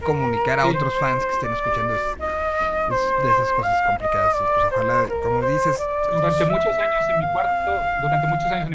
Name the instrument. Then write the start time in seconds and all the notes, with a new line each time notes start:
flute
0.01 A#4
0.73 C5
1.43 D5
2.19 D#5
2.90 C5
3.62 F5
4.00 D#5
4.33 D5
4.70 C5
5.09 A#4
5.41 C5
5.77 D5
6.49 E5
7.21 F5